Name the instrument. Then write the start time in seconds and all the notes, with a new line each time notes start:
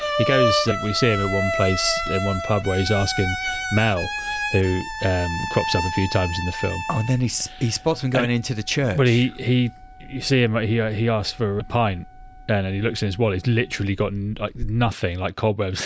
violin
0.00 D5
0.67 E5
2.63 F#5
3.96 G#5
4.62 A5
7.25 F#5